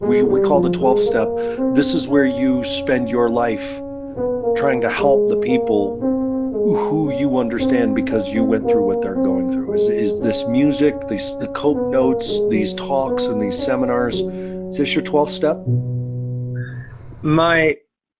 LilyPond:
\new Staff \with { instrumentName = "tuba" } { \time 4/4 \tempo 4 = 115 gis8 g8 f8 gis8 ais4 c'4 | cis'1 | b8 ais4 gis4 ais4 c'8~ | c'8 gis4 cis'4 c'4 cis'8 |
c'8 ais4 c'4 gis4 cis'8~ | cis'2~ cis'8 b8 ais8 gis8 | fis4 b4 cis'4 fis4~ | fis2 b,2 | }